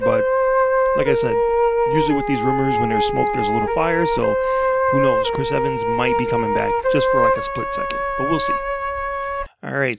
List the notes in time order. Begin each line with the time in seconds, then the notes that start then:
0.00 C5
1.04 A#4
2.09 G#4
3.67 A#4
4.22 C5
5.23 A#4
6.83 C5
7.34 C#5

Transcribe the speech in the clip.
But like I said, usually with these rumors, when there's smoke, there's a little fire. So who knows? Chris Evans might be coming back just for like a split second, but we'll see. All right.